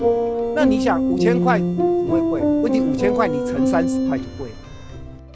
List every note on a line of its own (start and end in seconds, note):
0.00 0.58 A#3
0.58 1.17 C4
1.17 1.77 F3
1.77 2.07 F4
2.08 2.38 E4
2.39 2.68 D4
2.68 2.98 C4
2.98 3.56 B3
3.56 4.16 C4